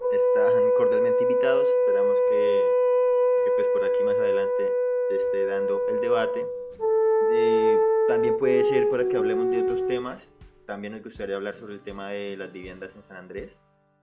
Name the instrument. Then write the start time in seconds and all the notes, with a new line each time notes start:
horn
0.00 B4
6.79 A4
8.41 G#4
8.97 F#4